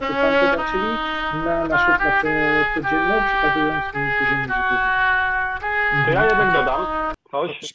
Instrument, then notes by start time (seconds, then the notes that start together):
oboe
0.01 C#4
0.56 D#4
1.71 F4
1.98 G4
2.24 G#4
2.83 G4
3.93 G#4
4.48 F#4
5.61 G#4
6.16 F#4
6.71 D#4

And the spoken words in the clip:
co tam zobaczyli, na naszą pracę codzienną, przekazując mi w dużej mierze tą wiedzę. To ja mhm, jednak okay. dodam coś,